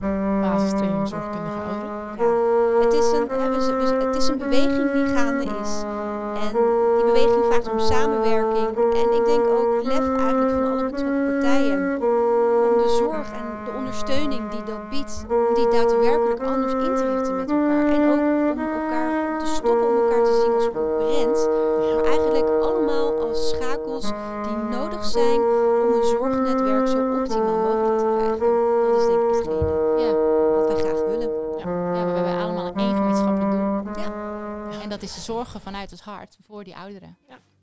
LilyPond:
\new Staff \with { instrumentName = "bassoon" } { \time 4/4 \tempo 4 = 55 g4 gis4 ais4 c'4 | cis'4 gis4 ais4 a4 | ais4 c'4 cis'4 ais4 | gis2 ais4 c'4 |
d'4 dis'4 ais4 dis4~ | dis2 gis4 ais4 | c'4 a4 ais4 dis4~ | dis4 f4 g4 gis4 | }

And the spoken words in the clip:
basistraining zorgkundige ouderen. Ja, het is, een, hè, we, z- we z- het is een beweging die gaande is. En die beweging vraagt om samenwerking. En ik denk ook lef eigenlijk van alle betrokken partijen. Om de zorg en de ondersteuning die dat biedt, om die daadwerkelijk anders in te richten met elkaar. En ook om elkaar om te stoppen om elkaar te zien als een concurrent. Ja. Maar eigenlijk allemaal als schakels die nodig zijn om een zorgnetwerk zo optimaal mogelijk te krijgen. Dat is denk ik hetgene Ja, eh, wat wij graag willen. ja we hebben allemaal één gemeenschappelijk doel. Ja, En dat is de zorgen vanuit het hart voor die ouderen.